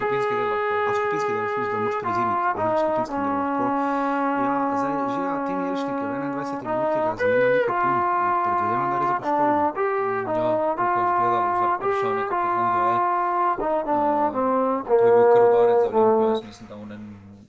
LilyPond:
\new Staff \with { instrumentName = "trombone" } { \time 4/4 \tempo 4 = 117 gis'1 | f'4 dis'4 cis'2~ | cis'1~ | cis'4 dis'4 b'4 f'4~ |
f'2 d'4 g'4 | dis'4 f'2 g'4 | f'2~ f'8 dis'8 d'4 | c'4 ais2 a4 | }